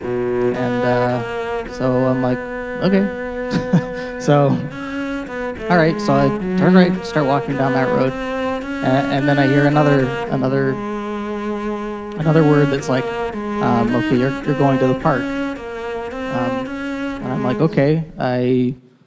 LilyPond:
\new Staff \with { instrumentName = "cello" } { \time 4/4 \tempo 4 = 108 b,4 b4 ais4 b4~ | b1~ | b8 cis'4 b8 a8 gis4 fis8~ | fis8 ais4 b4 c'4 cis'8~ |
cis'8 d'4 c'8 ais8 gis4.~ | gis2 cis'4 ais4 | gis4 dis'8 cis'8 c'4 cis'4 | ais4 c'4 cis'4 gis4 | }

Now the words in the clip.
and uh, so I'm like, "Okay," so all right, so I turn right, start walking down that road, and, and then I hear another another another word that's like, um, okay, you're you're going to the park, um, and I'm like, okay, I